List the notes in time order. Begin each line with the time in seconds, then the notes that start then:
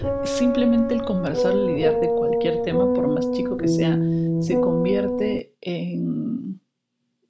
0.02 C#4
1.33 B3
1.80 A#3
2.70 B3
3.59 E3
4.50 B3